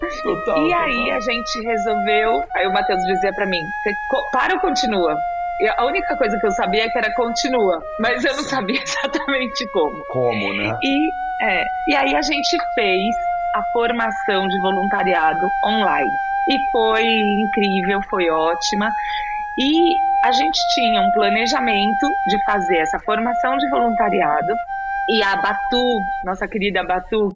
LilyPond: \new Staff \with { instrumentName = "flute" } { \time 4/4 \tempo 4 = 73 dis''2 f''4 fis''4 | gis''4. fis''8 f''2~ | f''4. dis''8 cis''2~ | cis''4 fis''2 f''4~ |
f''4 g''2.~ | g''2 gis''2 | g''4 f''4 g''2 | f''2 g''2 | }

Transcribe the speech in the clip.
Total. E total. aí a gente resolveu. Aí o Matheus dizia para mim: você para ou continua? A única coisa que eu sabia é que era continua, mas eu não sabia exatamente como. Como, né? E, é, e aí a gente fez a formação de voluntariado online. E foi incrível, foi ótima. E a gente tinha um planejamento de fazer essa formação de voluntariado. E a Batu, nossa querida Batu,